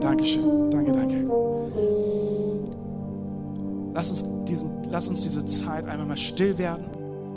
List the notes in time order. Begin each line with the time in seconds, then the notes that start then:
0.00 D#4
0.42 D4
0.85 C4
1.28 A#3
1.74 G#3
2.60 A#3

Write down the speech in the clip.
Dankeschön. Danke, danke. Lass uns, diesen, lass uns diese Zeit einmal mal still werden